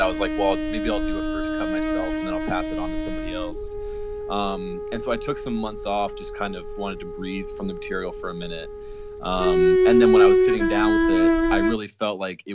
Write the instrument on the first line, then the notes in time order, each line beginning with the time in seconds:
viola
0.00 D#4
3.51 G#4
9.40 F#4
10.58 E4